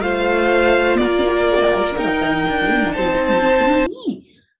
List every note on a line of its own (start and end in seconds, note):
0.00 0.97 A3
0.00 1.95 F4
0.00 1.00 C5
0.00 0.96 F5
0.96 1.95 A#3
0.96 2.94 A#4
0.96 1.93 D5
1.96 2.45 D#4
1.96 3.86 D#4
1.96 2.92 G5
2.48 2.96 D4
2.92 3.86 C4
2.92 3.86 C5
2.92 3.86 A5